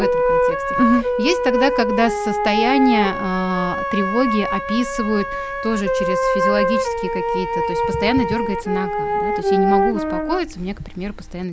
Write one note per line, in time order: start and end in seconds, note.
0.00 0.50 B4
0.50 1.01 C#5
1.02 2.03 B4
2.03 3.04 G#4
3.04 5.84 C#5
5.84 6.84 C5
6.84 8.62 A#4
8.64 9.41 G#4
9.41 9.92 G4
9.93 10.44 D#4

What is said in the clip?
этом контексте. Угу. Есть тогда, когда состояние э, тревоги описывают тоже через физиологические какие-то, то есть постоянно дергается нога, да, то есть я не могу успокоиться, у меня, к примеру, постоянно